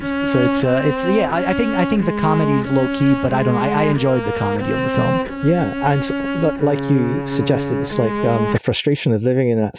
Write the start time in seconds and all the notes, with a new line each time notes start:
0.01 C#4
0.63 C4
1.32 C#4
2.00 G#3
2.64 C#4
3.29 G#3
3.95 A#3
4.60 C4
5.28 C#4
6.59 C#3
7.90 G#3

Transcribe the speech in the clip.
so it's uh, it's yeah. I, I think I think the comedy's low key, but I don't know. I, I enjoyed the comedy of the film. Yeah, and li- like you suggested, it's like um, the frustration of living in that